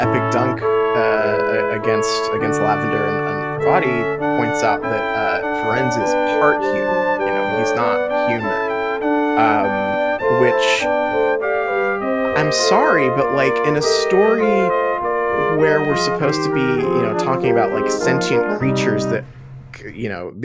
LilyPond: <<
  \new Staff \with { instrumentName = "trumpet" } { \time 4/4 \tempo 4 = 100 a'4 cis''4 b'4 cis''4 | d''2 e''4 fis''4 | g''4 fis''4 g''4 a''4 | g''4 fis''8 g''8 a''8 g''8 fis''4 |
g''4 a''4 g''4 f''4 | dis''2 d''4 dis''4 | f''8 dis''8 d''4 dis''4 c''8 ais'8 | gis'4 g'4 f'4 dis'4 | }
  \new Staff \with { instrumentName = "horn" } { \time 4/4 e'4 a'4 b'4 a'4~ | a'1~ | a'2 b'4 c''4 | b'8 cis''8 d''4 a'2 |
d''4 c''4 d''8 c''8 d''8 b'8 | c''2 ais'2 | c''4 ais'4. gis'8 g'4~ | g'8 f'4 dis'4 d'8 dis'4 | }
  \new Staff \with { instrumentName = "trombone" } { \time 4/4 cis'4 e'2. | fis'2 cis'4 d'4 | e'4 d'2.~ | d'4 b8 d'8 e'4 d'4~ |
d'4 f'8 e'8 d'4 g'4~ | g'4 f'2 g'4 | f'2 dis'8 f'8 g'4 | c'8 d'16 c'16 ais8 c'8 f8 ais16 gis16 g4 | }
  \new Staff \with { instrumentName = "tuba" } { \time 4/4 a,4 a4 gis4 a4 | d2 a4 d'4 | cis'4 d'8 cis'8 b8 a8 g8 fis8 | g8 a8 b4 cis'4 d'4 |
b4 a4 b8 a4 g8 | c'8 ais8 a4 ais4 a8 g8 | a4 ais8 gis8 g8 f8 dis4 | f4 g8 gis8 ais4 c4 | }
>>